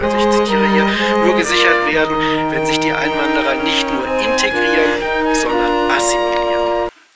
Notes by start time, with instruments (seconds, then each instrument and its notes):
0.00 cello G#3, saxophone G#4, horn C5, oboe D#5
0.46 cello G3, saxophone A#4, horn A#4
0.92 cello G#3, saxophone G#4, horn C5
1.44 cello A#3, saxophone F4, horn A#4, oboe D5
1.91 cello D#3, saxophone D#4, oboe D#5
2.37 oboe G5
3.11 cello D#4
3.56 cello C#4
4.03 cello C4, horn C5, oboe G#5
4.50 cello D4, saxophone F4, horn A#4
5.00 cello D#4, saxophone D#4, oboe G5
5.25 oboe G#5
5.47 cello D4, saxophone F4, oboe A#5
5.96 cello A#3, horn D5